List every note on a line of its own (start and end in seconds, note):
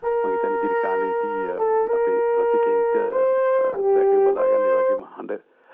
0.02 1.57 A#4
1.57 1.87 A4
1.87 3.11 A#4
3.11 3.74 C5
3.74 4.36 G4
4.36 4.99 C5